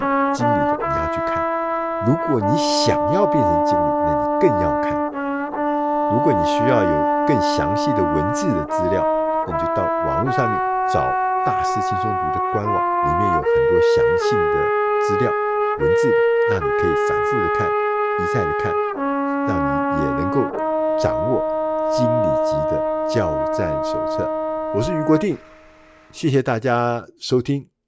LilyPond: \new Staff \with { instrumentName = "trombone" } { \time 4/4 \tempo 4 = 76 cis'8 d'8 e'2 d'4~ | d'2~ d'8 cis'8 d'4~ | d'2. dis'4 | e'4 fis'2. |
f'4 ais'4 gis'2 | ais'4 gis'2. | cis'2 dis'2~ | dis'1 | }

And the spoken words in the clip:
经理的你要去看，如果你想要变成经理，那你更要看。如果你需要有更详细的文字的资料，那你就到网络上面找大师轻松读的官网，里面有很多详细的资料，文字的，让你可以反复的看，一再的看，让你也能够掌握经理级的教战手册。我是俞国定，谢谢大家收听，